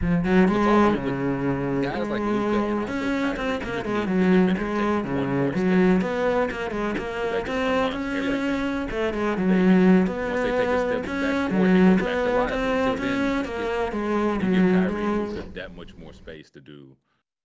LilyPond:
\new Staff \with { instrumentName = "cello" } { \time 4/4 \tempo 4 = 125 f8 fis8 gis4 cis2 | gis2 cis'4 c'8 ais8 | gis8 fis4 gis4 cis4 fis8~ | fis8 b4 ais8 gis8 ais4 c'8~ |
c'8 cis'2 a8 gis8 fis8~ | fis4 b2 cis'4 | fis4 b4 c'4 cis'4 | ais4 gis4 fis4 gis4 | }